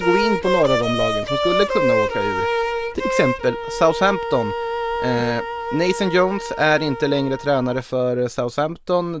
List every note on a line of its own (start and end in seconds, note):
0.00 0.41 A#4
0.43 0.64 C5
0.65 0.82 D5
0.82 1.24 D#5
1.27 1.68 D5
1.68 2.09 C5
2.09 2.93 A#4
2.98 3.39 C5
3.39 7.81 A#4